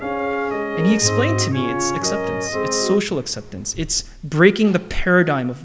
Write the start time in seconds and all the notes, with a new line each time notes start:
0.00 C#4 G#4 F5
0.50 G#3 D#5
0.76 A#4
1.00 G#2 C4 G#4
1.26 F#4
1.50 C#3 C#4 F4 C#5
2.00 F#3 A#4 D#5
2.50 G#3 C4 G#4
2.80 F#4